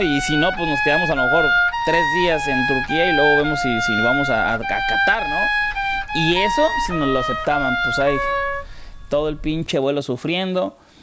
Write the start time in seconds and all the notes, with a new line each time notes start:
0.00 F#5
0.56 G#5
1.15 F5
1.72 A#5
2.30 G#5
2.88 G5
3.43 F5
4.62 G5
5.17 G#5
5.75 G5
6.08 G#5
6.34 A#5
6.90 D#5
7.49 F5
8.05 C#5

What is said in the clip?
Y si no, pues nos quedamos a lo mejor tres días en Turquía y luego vemos si, si vamos a, a, Qatar, ¿no? Y eso, si nos lo aceptaban, pues hay todo el pinche vuelo sufriendo.